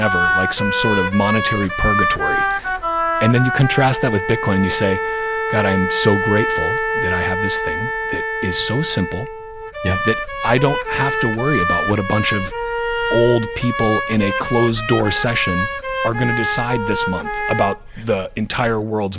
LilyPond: \new Staff \with { instrumentName = "oboe" } { \time 4/4 \tempo 4 = 108 fis'4 b'4 cis''4 d''4 | g'8. fis'16 e'4 fis'8 g'8 a'4~ | a'1~ | a'1~ |
a'4. d''4 cis''8 b'8 a'8~ | a'8 d''4 cis''4 ais'4.~ | ais'8 cis''4 c''8 cis''8 dis''8 gis'8 cis''8~ | cis''8 c''8 gis'4 ais'4 gis'4 | }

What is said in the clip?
ever, like some sort of monetary purgatory. And then you contrast that with Bitcoin and you say, God, I'm so grateful that I have this thing that is so simple yeah. that I don't have to worry about what a bunch of old people in a closed door session are going to decide this month about the entire world's